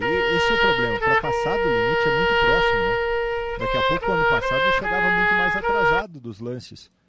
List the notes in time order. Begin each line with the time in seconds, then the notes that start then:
0.01 A#4
1.00 A4
1.23 A#4
3.59 C5
4.01 A#4
4.41 C5
4.83 G#4
5.62 A#4